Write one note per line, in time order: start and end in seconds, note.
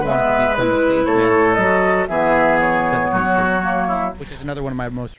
0.00 1.05 G#3
0.00 0.54 B3
0.00 1.03 B4
0.00 0.54 E5
0.54 1.57 E4
0.54 1.05 B4
1.05 1.57 A3
1.05 2.08 A4
1.05 1.54 C#5
1.54 2.08 F#3
1.54 2.08 F#4
1.54 2.05 D#5
2.08 3.11 E3
2.08 3.61 B3
2.08 3.11 G#4
2.08 2.59 E5
2.60 4.14 C#5
3.11 4.14 F#3
3.11 3.87 F#4
3.61 4.12 A#3
3.87 4.13 E4